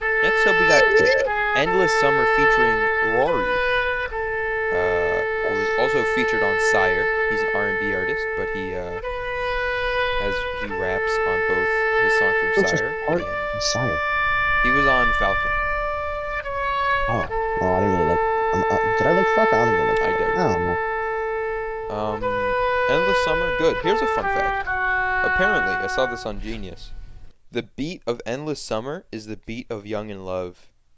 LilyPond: \new Staff \with { instrumentName = "oboe" } { \time 4/4 \tempo 4 = 73 a'4. gis'8 a'2 | b'4 a'2.~ | a'2. b'4~ | b'4 a'2. |
d''1 | cis''4 a'2.~ | a'2. b'4~ | b'4 a'8 g'8 fis'2 | }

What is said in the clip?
Next up, we got Endless Summer featuring Raury, uh, who is also featured on Syre. He's an R&B artist, but he uh, has he raps on both his song from is Syre and Syre. he was on Falcon. Oh, well, I didn't really like. Um, uh, did I like fuck? I don't think I like. I doubt it. I don't know. Um, Endless Summer, good. Here's a fun fact. Apparently, I saw this on Genius. The beat of Endless Summer is the beat of Young in Love